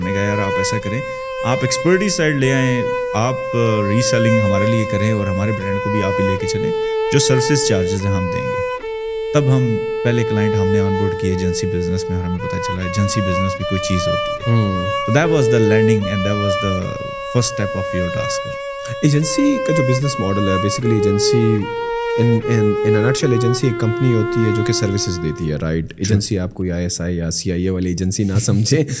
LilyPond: \new Staff \with { instrumentName = "violin" } { \time 4/4 \tempo 4 = 75 b'4 c''2 b'4 | c''2. b'4 | a'2 b'4 a'4~ | a'2.~ a'8 b'8 |
cis''4 d''4 cis''4 a'4 | d''4 cis''2. | c''4 cis''4 gis'4 ais'4 | gis'4 fis'8 f'2~ f'8 | }